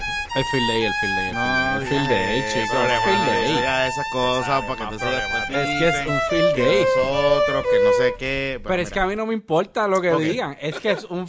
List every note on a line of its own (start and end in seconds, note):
0.00 0.26 G#5
0.29 0.80 A#5
0.80 1.32 G#5
1.32 1.84 G5
1.84 4.97 A5
4.97 5.50 G5
5.52 6.05 F5
6.07 6.29 E5
6.29 6.55 D5
6.58 7.10 C5
7.12 7.64 D5
7.64 8.16 B4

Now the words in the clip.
El field day, el field day, el No, field day, el field day, chicos, field day. esas cosas para que más entonces después problemático. Es que es un field que day. Nosotros, que no sé qué. Pero es que a mí no me importa lo que digan, es que es un